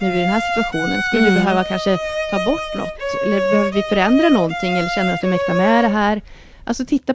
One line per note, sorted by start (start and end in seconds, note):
0.00 0.72 F5
0.72 1.46 F#5
1.46 2.96 D#5
2.99 3.72 C#5
3.72 4.47 D#5
4.49 5.23 F5
5.23 5.98 C#5